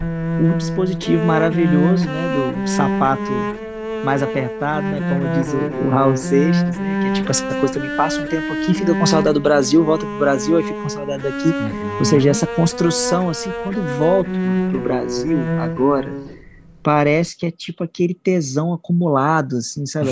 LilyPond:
\new Staff \with { instrumentName = "cello" } { \time 4/4 \tempo 4 = 118 e2 a4 f4 | c'4 g4 gis4 a4~ | a4~ a16 g8 f8 e8 d8 c8.~ | c16 f4 g4 c'4 d'8.~ |
d'16 dis'4 g4 gis4.~ gis16~ | gis2 cis'4 gis4 | ais4 b4 ais4 b4 | fis4 b,4 e4 cis4 | }